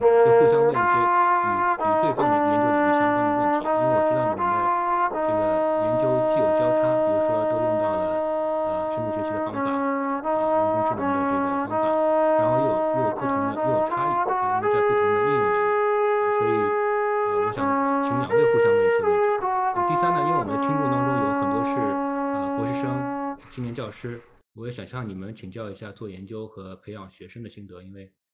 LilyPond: \new Staff \with { instrumentName = "trombone" } { \time 4/4 \tempo 4 = 82 ais4 f'4. dis'8 d'4~ | d'4 dis'4 f'4 dis'4~ | dis'1~ | dis'4 cis'4 dis'4 cis'4 |
dis'2 cis'8 dis'8 f'8 fis'8 | gis'1 | cis'4 ais'4 gis'8 fis'8 f'4 | cis'1 | }